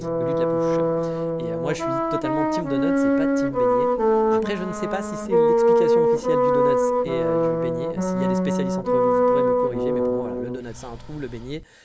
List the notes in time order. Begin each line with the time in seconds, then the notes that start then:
0.00 E3
1.77 E4
2.22 D#4
2.63 C#4
3.52 B3
3.97 A3
4.41 G#3
5.29 A#3
6.22 B3
7.05 E3
7.95 F#3
8.83 B3
9.70 B2